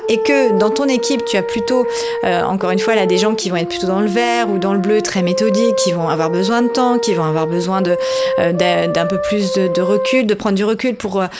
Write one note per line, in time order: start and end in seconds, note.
0.00 0.83 A4
0.83 2.54 A#4
2.57 3.41 A4
3.41 5.13 F4
5.15 5.99 C5
5.99 7.70 A#4
7.71 8.54 C5
8.54 9.39 D5
9.40 10.25 C5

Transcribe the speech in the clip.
Et que dans ton équipe, tu as plutôt encore une fois là des gens qui vont être plutôt dans le vert ou dans le bleu, très méthodiques, qui vont avoir besoin de temps, qui vont avoir besoin de d'un peu plus de, recul, de prendre du recul pour